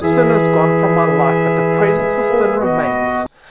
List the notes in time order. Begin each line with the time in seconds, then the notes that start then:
0.00 E3 G#4 B4 E5
1.97 G#3
2.29 A#3
2.60 B3 F#4 D#5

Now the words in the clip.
sin has gone from my life, but the presence of sin remains.